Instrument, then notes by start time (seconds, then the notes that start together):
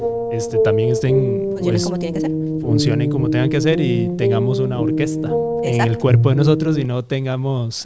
tuba
0.00 A#3
0.50 A3
1.07 G3
1.60 F3
2.10 D#3
2.65 D3
3.18 D#3
3.69 F3
4.18 G3
4.76 D#3
5.27 A#3
6.05 A#2
6.31 D#3